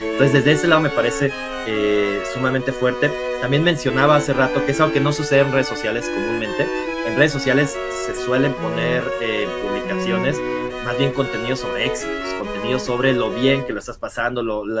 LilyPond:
<<
  \new Staff \with { instrumentName = "violin" } { \time 4/4 \tempo 4 = 140 cis''4 fis''2 gis''8 fis''8 | e''2 dis''2~ | dis''4 e''8 fis''8 g''2 | fis''2 gis''4 a''4 |
gis''4 fis''4 e''4 dis''4 | cis''2 dis''4 cis''4 | b'4 dis''4 fis''4 dis''4 | e''4 dis''4 cis''4 dis''4 | }
  \new Staff \with { instrumentName = "violin" } { \time 4/4 a'4. b'8 cis''4 dis''4 | cis''2 b'2~ | b'4 a'4 b'4 a'4~ | a'2 b'4 c''8 b'8~ |
b'4 cis''2 b'4~ | b'4 cis''4. b'4 ais'8 | fis'4 b'4 cis''4 b'8 a'8 | gis'8 ais'8 b'4 cis''4. b'8 | }
  \new Staff \with { instrumentName = "viola" } { \time 4/4 e'4 fis'8 gis'8 a'4 gis'4~ | gis'4 fis'2.~ | fis'4 e'4 d'4 e'4 | d'2 f'4 fis'4 |
e'4 cis'4 fis'2 | gis'4 fis'2. | dis'4 fis'2. | e'8 fis'8 gis'4 fis'2 | }
  \new Staff \with { instrumentName = "cello" } { \time 4/4 a4 d'4 cis'4 c'4 | cis'8 b8 ais4 b2~ | b4 c'4 b4 cis'4 | d'2. dis'4 |
e'4 ais2 b4 | e4 ais4 b4 fis4 | b,4 b4 ais4 b4 | cis'4 gis4 ais4 b4 | }
>>